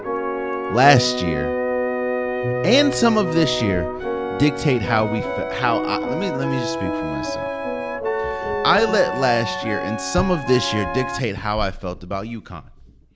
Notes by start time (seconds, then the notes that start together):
0.00 A#3 C#4 F#4 C#5
0.81 B3 D#5
2.43 B2
3.20 B3 D#4
3.99 A#3 C#4 F#5
4.81 B3 D#4 B4
5.20 C#4 E4
5.60 D#4 F#4
6.02 B3 D#4
6.40 E4 G#5
6.83 D#4
7.21 C#4 C#5
7.63 B3
8.00 A3 F#4 A5
8.42 G#3
8.86 F#3
9.61 C#4 G#5
10.45 F4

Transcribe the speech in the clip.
last year and some of this year dictate how we how I, let me let me just speak for myself. I let last year and some of this year dictate how I felt about UConn.